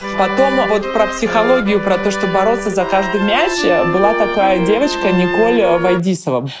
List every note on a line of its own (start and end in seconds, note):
0.00 0.82 G3
0.00 1.20 G4
0.00 0.81 B4
0.00 0.82 D5
0.81 1.22 C4
0.81 1.21 C5
0.81 1.23 D#5
1.20 1.63 F3
1.20 1.61 G#4
1.20 1.61 D5
1.20 1.65 F5
1.63 2.76 G3
1.63 3.16 G4
1.63 2.76 B4
1.63 2.77 D5
2.77 3.18 E4
2.77 3.56 C5
2.77 3.17 A#5
3.16 4.38 F4
3.16 3.37 F4
3.16 3.96 A5
3.37 3.57 E4
3.56 3.76 D4
3.56 4.38 D5
3.76 3.97 C4
3.96 4.37 A#3
3.96 4.77 G5
4.37 4.56 C4
4.37 4.80 E4
4.37 5.60 C5
4.56 4.76 A#3
4.79 5.00 G#3
4.79 6.00 F4
4.79 5.60 A5
5.00 5.18 G3
5.18 5.58 F3
5.58 5.99 A#3
5.58 6.00 A#4
5.58 6.00 C#5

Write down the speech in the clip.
Потом вот про психологию, про то, что бороться за каждый мяч, была такая девочка Николь Вайдисова.